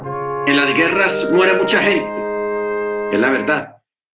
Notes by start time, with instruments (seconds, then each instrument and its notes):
0.00 tuba C#3, trombone F4, horn G#4, trumpet C#5
0.90 tuba G3, trombone D#4, trumpet A#4, horn A#4
1.80 tuba G#3, horn G#4, trumpet C5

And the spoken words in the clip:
En las guerras muere mucha gente, es la verdad,